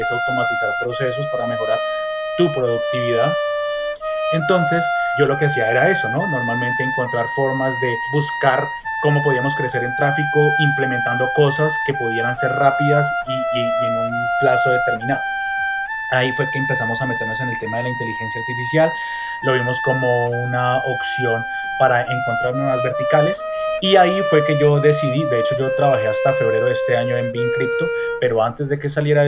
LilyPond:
\new Staff \with { instrumentName = "clarinet" } { \time 4/4 \tempo 4 = 68 f''4 dis''2 d''4~ | d''8 dis''8 f''4 g''4 a''4 | ais''2 a''4 g''4~ | g''4 a''8 g''8 f''4 e''4 |
f''4 g''4 a''2 | ais''2 a''4 g''4~ | g''4 f''8 dis''8 d''8 dis''8 d''4 | dis''8 d''8 c''2 ais'4 | }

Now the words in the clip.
es automatizar procesos para mejorar tu productividad entonces, yo lo que hacía era eso, ¿no? Normalmente encontrar formas de buscar cómo podíamos crecer en tráfico implementando cosas que pudieran ser rápidas y, en un plazo determinado. Ahí fue que empezamos a meternos en el tema de la inteligencia artificial, lo vimos como una opción para encontrar nuevas verticales y ahí fue que yo decidí, de hecho yo trabajé hasta febrero de este año en Bean Crypto, pero antes de que saliera